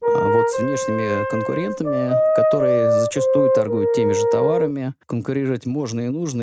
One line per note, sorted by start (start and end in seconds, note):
0.02 0.52 A#4
0.52 1.82 C5
1.84 2.08 D5
2.08 2.59 D#5
2.59 3.11 D5
3.14 3.66 C5
3.66 4.70 A#4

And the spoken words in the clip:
А вот с внешними конкурентами, которые зачастую торгуют теми же товарами, конкурировать можно и нужно,